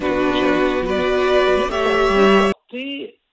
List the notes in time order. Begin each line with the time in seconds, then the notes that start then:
0.00 B3 D4 F#4 B4
0.84 F#4 B4 D5
1.67 A3 G4 C#5 E5
2.09 G3